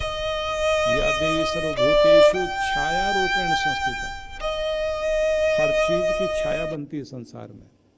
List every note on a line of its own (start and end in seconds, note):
0.00 1.76 D#5
1.76 2.33 D5
2.33 4.39 G5
4.40 6.75 D#5